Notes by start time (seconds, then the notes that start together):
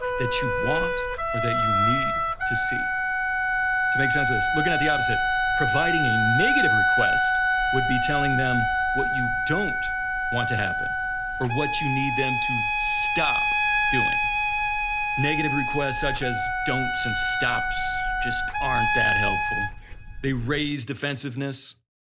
0.00 B4
1.17 E5
2.39 F#5
11.49 G#5
16.21 F#5
18.53 G#5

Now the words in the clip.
that you want or that you need to see. To make sense of this, looking at the opposite, providing a negative request would be telling them what you don't want to happen or what you need them to stop doing. Negative requests such as don'ts and stops just aren't that helpful. They raise defensiveness